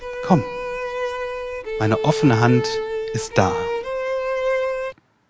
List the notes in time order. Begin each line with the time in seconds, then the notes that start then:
0.00 B4
1.64 A4
3.30 A#4
3.83 C5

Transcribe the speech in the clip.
komm. Meine offene Hand ist da.